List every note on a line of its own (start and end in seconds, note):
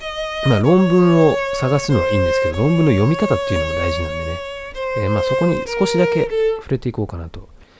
0.00 0.63 D#5
0.63 1.89 C#5
1.89 2.52 C5
2.52 4.73 C#5
4.74 5.66 C5
5.66 6.29 A#4
6.30 6.61 A4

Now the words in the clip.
まあ論文を探すのはいいんですけど論文の読み方っていうのも大事なんでね、えー、まあそこに少しだけ触れていこうかなと。